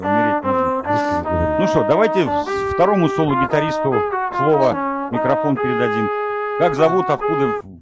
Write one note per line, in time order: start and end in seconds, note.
0.03 0.43 D4
0.43 0.84 C4
0.84 1.24 D4
1.24 2.25 D#4
2.25 2.46 D4
2.46 3.28 G4
3.29 3.49 F4
3.50 3.91 D#4
3.91 4.11 G#4
4.11 4.32 F#4
4.32 4.52 F4
4.52 4.71 D#4
4.71 5.12 C#4
5.14 5.55 D#4
5.56 6.77 G#4
6.77 7.18 F#4
7.20 7.61 G#4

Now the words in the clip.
умереть можно. Близко не говори. Ну что, давайте второму соло-гитаристу слово, микрофон передадим. Как зовут, откуда,